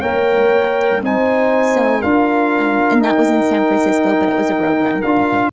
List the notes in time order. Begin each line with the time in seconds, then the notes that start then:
0.00 A#3 A#4 C#5 G5
1.02 C4 D#4 C5 G#5
1.99 D4 F4 A#4 F5
2.99 D#4 G5
5.01 D4 F4 F5